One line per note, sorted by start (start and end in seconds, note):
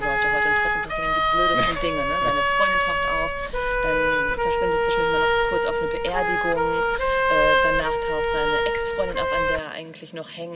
0.00 0.87 G#4
0.89 1.74 D#5
1.74 3.48 C#5
3.53 4.37 B4
4.37 6.11 A#4
6.13 6.55 G#4
6.55 6.98 A#4
6.98 7.83 C5
7.83 9.13 A#4
9.14 9.57 C5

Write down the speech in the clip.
sollte heute und trotzdem passieren ihm die blödesten Dinge. Ne? Seine Freundin taucht auf, dann verschwindet zwischendurch mal noch kurz auf eine Beerdigung, äh, danach taucht seine Ex-Freundin auf, an der er eigentlich noch